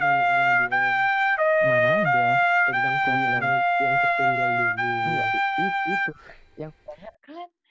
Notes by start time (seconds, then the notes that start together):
0.00 F5
0.70 G5
1.37 D#5
2.05 F5
2.72 G5
3.41 F5
4.77 G5